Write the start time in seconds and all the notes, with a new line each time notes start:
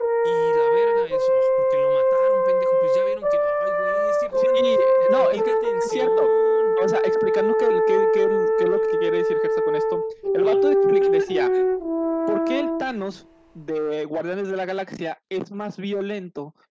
0.00 A#4
1.10 C5
3.22 D5
4.31 C5
5.37 A4
5.63 A#4
5.89 A4
10.23 G4
11.26 F#4
11.80 E4